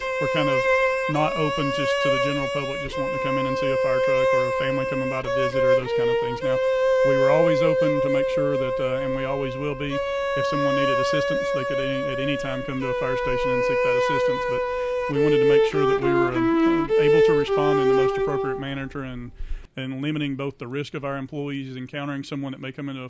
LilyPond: \new Staff \with { instrumentName = "violin" } { \time 4/4 \tempo 4 = 103 c''2 cis''2~ | cis''4 c''2.~ | c''4 cis''8 c''8 ais'4 c''4~ | c''1~ |
c''4 cis''2.~ | cis''2 b'2~ | b'2 a'4 g'8 f'8 | e'4 a'4 g'2 | }